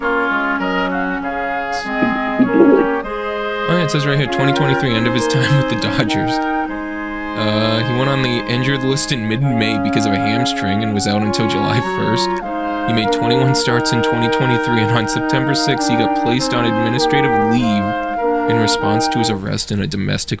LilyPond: <<
  \new Staff \with { instrumentName = "flute" } { \time 4/4 \tempo 4 = 99 cis''4 dis''8 f''16 fis''16 f''4 dis''4 | cis''4 dis''2 f''8 g''8 | gis''2 g''4 gis''4~ | gis''2.~ gis''8 f''8~ |
f''2 fis''8 gis''4 ais''8~ | ais''8 f''2 g''4.~ | g''4. f''8 g''4 gis''4 | g''4 f''2 g''4 | }
  \new Staff \with { instrumentName = "oboe" } { \time 4/4 f'4 ais'8 fis'8 gis'2~ | gis'8 g'8 c''2 gis'8 ais'8 | c''2 ais'4 c''4~ | c''2.~ c''8 gis'8~ |
gis'2~ gis'8 cis''4.~ | cis''8 c''4 ais'2~ ais'8~ | ais'2. c''4 | g'4 c''4 ais'2 | }
  \new Staff \with { instrumentName = "clarinet" } { \time 4/4 cis'2. c'4 | cis'4 gis'2 f'4 | dis'1~ | dis'2.~ dis'8 cis'8~ |
cis'2~ cis'8 f'4 fis'8 | f'8 dis'4 d'4 dis'4.~ | dis'1~ | dis'2 d'4 dis'4 | }
  \new Staff \with { instrumentName = "bassoon" } { \time 4/4 ais8 gis8 fis4 cis4 gis4 | ais4 gis2 cis'4 | c'8 ais8 c'8 cis'8 dis'4 gis4~ | gis2.~ gis8 cis8~ |
cis2~ cis8 cis'4 fis8~ | fis8 gis4 ais4 dis4.~ | dis4 dis'4 d'4 c'4 | ais4 gis4 ais4 dis4 | }
>>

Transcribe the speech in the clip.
He, he blew it. Oh yeah, it says right here, 2023, end of his time with the Dodgers. Uh, he went on the injured list in mid-May because of a hamstring and was out until July 1st. He made 21 starts in 2023, and on September 6th, he got placed on administrative leave in response to his arrest in a domestic